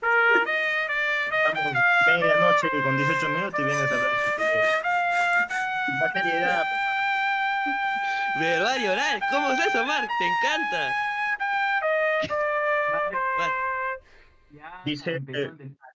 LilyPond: \new Staff \with { instrumentName = "trumpet" } { \time 4/4 \tempo 4 = 137 ais'4 dis''4 d''4 dis''8 g''8 | f''4 d''4 c''2 | d''2 dis''4 f''4~ | f''8 fis''4. g''2~ |
g''1 | gis''4 g''4. gis''8 ais''4 | gis''2 g''4 dis''4 | d''2 c''2 | }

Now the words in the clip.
Estamos medianoche con 18 minutos y vienes a hablar de estupidez. Más seriedad. Verbal y oral, ¿cómo es eso, Mark? Te encanta. Mark, ya Dice, eh, a.